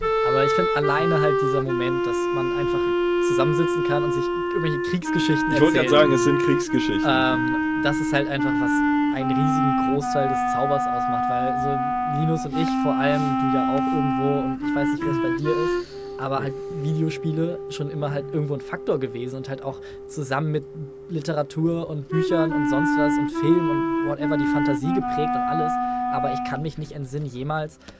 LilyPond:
\new Staff \with { instrumentName = "clarinet" } { \time 4/4 \tempo 4 = 72 a'4 g'4 f'2~ | f'2 dis'4 f'4 | dis'2 d'4 c'4 | b2. c'4~ |
c'4. d'8 e'8 f'8 g'4~ | g'1~ | g'2~ g'8 fis'16 e'16 d'4 | e'4 d'8. c'16 b2 | }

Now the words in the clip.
Aber ich finde alleine halt dieser Moment, dass man einfach zusammensitzen kann und sich irgendwelche Kriegsgeschichten Ich wollte gerade sagen, es sind Kriegsgeschichten. ähm, das ist halt einfach was einen riesigen Großteil des Zaubers ausmacht, weil so Linus und ich, vor allem du ja auch irgendwo und ich weiß nicht, wie das bei dir ist, aber halt Videospiele schon immer halt irgendwo ein Faktor gewesen und halt auch zusammen mit Literatur und Büchern und sonst was und Film und whatever die Fantasie geprägt und alles. Aber ich kann mich nicht entsinnen, jemals